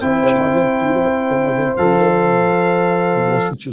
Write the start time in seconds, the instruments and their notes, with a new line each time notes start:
0.00 tuba C4, trombone E4, horn C5, trumpet G5
1.76 tuba F3, trombone A4, trumpet F5